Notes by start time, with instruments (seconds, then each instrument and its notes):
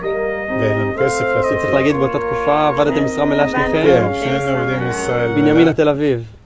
0.00 tuba G3, trombone A#3, horn A#4, trumpet D#5
0.47 tuba C4, trombone D#4, horn G4
0.94 tuba A3, trombone C4, horn C5, trumpet F5
1.43 trumpet D#5
1.89 tuba A#3, trombone F4, horn A#4, trumpet C#5
2.86 tuba C4, trombone D#4, trumpet D#5
3.36 horn G#4
3.79 tuba C#4, trombone C#4, trumpet F5
4.76 tuba F#3, horn A#4, trumpet F#5